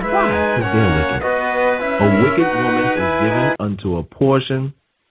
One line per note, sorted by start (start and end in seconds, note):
0.00 0.60 G#3
0.00 0.30 E4
0.00 0.61 B4
0.00 0.32 E5
0.30 0.60 D#4
0.30 0.61 G#5
0.60 1.20 A#3
0.60 1.21 C#4
0.60 1.21 C#5
0.60 1.20 F#5
1.20 1.81 B3
1.20 1.79 F#4
1.20 2.10 B4
1.20 1.80 D#5
1.79 2.40 C#4
1.79 2.38 E4
1.79 2.39 E5
2.10 2.39 A#4
2.38 2.99 D#4
2.38 2.97 F#4
2.38 3.56 B4
2.38 2.95 F#5
2.95 3.28 E4
2.95 3.56 E4
2.95 3.55 G#5
3.29 3.56 D#4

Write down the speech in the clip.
Why? Because they're wicked. A wicked woman is given unto a portion